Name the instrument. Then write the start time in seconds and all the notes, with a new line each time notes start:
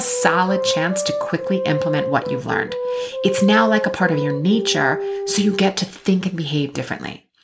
horn
0.00 B4
0.43 C5
0.88 D5
1.35 C5
2.20 B4
2.46 A4
2.67 B4
3.10 C5
3.99 B4
4.43 G4